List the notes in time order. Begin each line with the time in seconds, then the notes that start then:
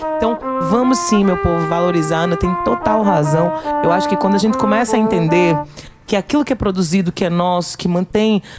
0.00 D#4
0.41 C4
0.81 F4
1.23 G4
2.43 F4
2.81 D#4
3.02 D4
3.23 D#4
3.63 D4
4.48 C4
4.85 A3
5.26 D4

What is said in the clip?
Então vamos sim, meu povo, valorizar. Ana tem total razão. Eu acho que quando a gente começa a entender que aquilo que é produzido, que é nosso, que mantém